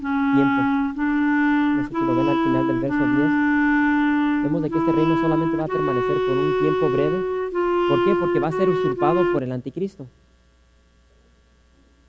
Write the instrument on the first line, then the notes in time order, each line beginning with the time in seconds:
clarinet
0.00 C#4
0.94 D4
1.91 E4
2.86 D4
4.68 E4
5.66 F#4
7.51 F4
8.47 F#4
8.95 F4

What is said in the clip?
tiempo. No sé si lo ven al final del verso 10. Vemos de que este reino solamente va a permanecer por un tiempo breve. ¿Por qué? Porque va a ser usurpado por el anticristo.